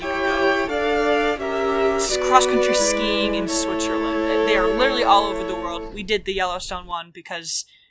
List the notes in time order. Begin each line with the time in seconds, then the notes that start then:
0.00 E4 G4 C#5 G5
0.67 D4 A4 D5 F5
1.37 C#4 G4 A#4 E5
2.07 B3 F#4 B4 D5
2.77 G#3 E4
3.46 A3 A4 C#5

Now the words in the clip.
You could go cross country skiing in Switzerland. Eh, They are literally all over the world. We did the Yellowstone one because